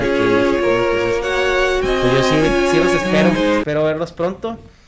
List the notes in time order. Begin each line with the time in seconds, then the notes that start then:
0.00 C#4 F4 G#4 C#5
0.59 A#3 A#4
1.21 F#4 C#5 F#5
1.81 C4 D#5 G#5
2.39 C#4 F4 C#5
3.03 F#3 D#4
3.32 G#3 C5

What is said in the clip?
de aquí de México, ¿no? Entonces, pues yo sí, sí los espero, espero verlos pronto